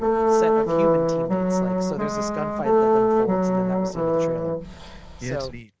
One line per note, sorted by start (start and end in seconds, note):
0.00 0.65 A3
0.65 1.28 E3
1.28 1.94 F#3
1.97 2.63 G#3
2.63 3.26 A3
3.26 3.92 F#3
3.93 4.59 E3